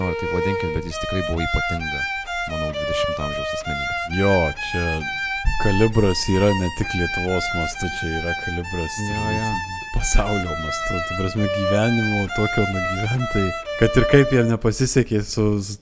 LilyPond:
\new Staff \with { instrumentName = "violin" } { \time 4/4 \tempo 4 = 132 ais'2 dis''4 f''4 | g''4 f''8 dis''8 d''4 dis''4 | f''4 g''4 gis''4 g''4 | a''4 ais''2 g''4 |
f''4 g''2 a''4~ | a''2 g''8 f''8 e''4~ | e''4 d''4 g''4 f''4 | e''8 f''16 g''16 e''4 d''2 | }